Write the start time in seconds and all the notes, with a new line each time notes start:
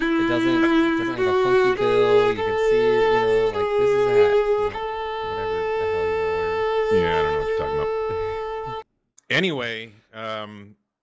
0.00 E4
1.17 F#4
1.76 G#4
2.36 A4
3.53 G#4
4.73 A4